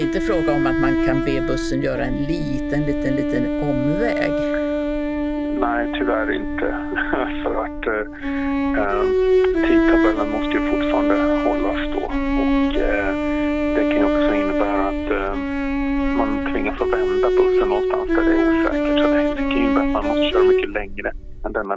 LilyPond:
\new Staff \with { instrumentName = "viola" } { \time 4/4 \tempo 4 = 93 e'2. d'4~ | d'1~ | d'1~ | d'8. cis'4 fis'4 e'4 d'16~ |
d'2~ d'8. cis'4 d'16~ | d'2.~ d'8. cis'16~ | cis'2 fis'2 | e'4 d'4 cis'4 d'8 fis'8 | }